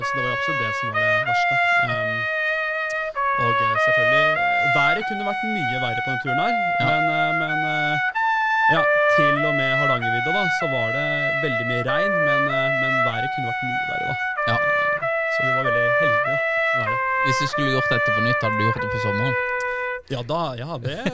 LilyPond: \new Staff \with { instrumentName = "trumpet" } { \time 4/4 \tempo 4 = 96 cis''4. dis''8 f''4 dis''4~ | dis''4 cis''4 dis''4 f''4 | fis''2 f''2 | fis''4 a''4 d''4 e''4 |
fis''4 e''2 d''4 | e''4 fis''2 d''4 | e''4 d''4 e''4 c''4 | d''4. c''8 b'2 | }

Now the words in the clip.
Så det var jo absolutt det som var det verste. Um, og eh, selvfølgelig Været kunne vært mye verre på den turen her, Ja. men, eh, men eh, ja, til og med Hardangervidda da, så var det veldig mye regn, men, men været kunne vært mye verre da. Ja. Eh, Så vi var veldig heldige da, med været. Hvis du skulle gjort dette på nytt, hadde du gjort det på sommeren? Ja, da, ja det,